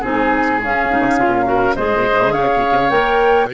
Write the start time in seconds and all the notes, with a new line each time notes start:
0.00 C4 D#4 G#4 G#5
0.62 C#4 F5
0.90 D#4
1.18 F4
1.44 F#4 A#4
1.75 G#3 G#4 C5 D#5
2.32 C#4 C#5 F5
2.89 A#3 A#4 G5